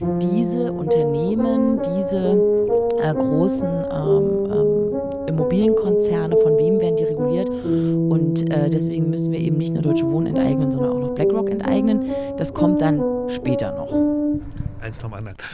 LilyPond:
\new Staff \with { instrumentName = "tuba" } { \time 4/4 \tempo 4 = 134 f2 ais4 c'4 | cis'4 gis4 ais4 c'4 | cis'4 g4 gis4 cis'4 | b8 a8 gis4 a2 |
b4 e2.~ | e2 e'4 c'4 | b4 g4 c'4 cis'4 | d'4 b4 cis'4 d'4 | }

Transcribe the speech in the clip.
diese Unternehmen, diese äh, großen ähm, ähm, Immobilienkonzerne, von wem werden die reguliert? Und äh, deswegen müssen wir eben nicht nur Deutsche Wohnen enteignen, sondern auch noch BlackRock enteignen. Das kommt dann später noch. Eins nach dem anderen.